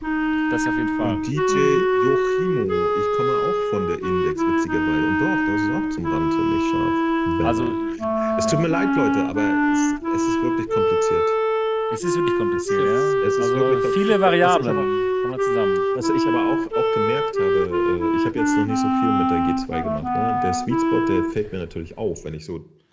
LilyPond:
\new Staff \with { instrumentName = "clarinet" } { \time 4/4 \tempo 4 = 90 dis'2 fis'2 | gis'2 fis'8 e'8 dis'4~ | dis'4 e'2. | a4 cis'4 d'4 e'4 |
a'2 f'4 g'4~ | g'2 fis'4 g'4 | e'4 a'4 g'8 f'8 e'8 d'8 | c'4. b16 a16 b4 e'4 | }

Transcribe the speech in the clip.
Das auf jeden Fall. Und DJ Jochimo, ich komme auch von der Index, witzigerweise. Und doch, das ist auch zum Rand hin nicht scharf. Bäh. Also es ja. tut mir leid, Leute, aber es, es ist wirklich kompliziert. es ist wirklich kompliziert, Es ja. ist- es ist also viele Variablen aber- kommen da zusammen. Was ich aber auch, auch gemerkt habe, äh, ich habe jetzt noch nicht so viel mit der G2 gemacht. Ne? Der Sweet Spot, der fällt mir natürlich auf, wenn ich so,